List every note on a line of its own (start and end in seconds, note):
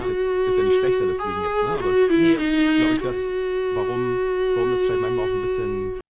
0.00 1.19 F#4
1.19 1.79 G#4
1.79 2.09 F#4
2.09 2.37 E4
2.37 2.97 D#4
2.99 5.99 F#4